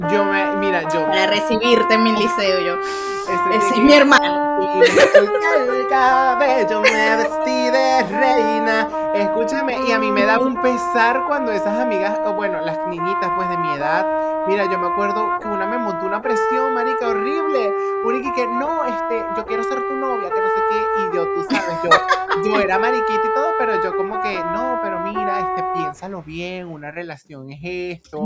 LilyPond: \new Staff \with { instrumentName = "trombone" } { \time 4/4 \tempo 4 = 74 d'4 dis'4 f'4 g'4 | f'4 d'4 g'8 gis'8 g'8 f'8 | dis'8 d'8 dis'4 d'4 dis'4 | c'4 f'4 dis'2 |
f'4 dis'4 f'4 e'4 | a'4 g'4. f'8 e'4 | g'4 a'4 g'8 e'8 fis'8 g'8 | a'4. g'16 fis'16 e'4 fis'4 | }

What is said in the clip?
Yo me, mira, yo. Para recibirte en mi liceo, yo. Ese, es mi hermano. Y me el cabello, me vestí de reina. Escúchame, y a mí me da un pesar cuando esas amigas, bueno, las niñitas pues de mi edad, Mira, yo me acuerdo que una me montó una presión, marica, horrible. Una que, no, este, yo quiero ser tu novia, que no sé qué. Y yo, tú sabes, yo, yo era mariquita y todo, pero yo como que, no, pero mira, este, piénsalo bien, una relación es esto.